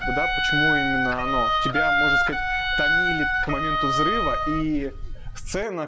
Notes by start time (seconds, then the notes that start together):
0.00 F#5
1.17 D#5
1.73 F5
2.31 F#5
3.48 D#5